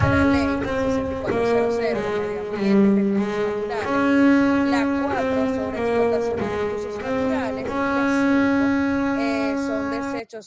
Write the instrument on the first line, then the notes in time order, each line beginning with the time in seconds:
double bass
0.00 C#4
0.63 C4
1.30 A#3
1.93 G#3
2.57 G3
3.18 G#3
3.84 C#4
5.13 C4
5.75 A#3
6.40 G#3
7.01 C4
7.67 C#4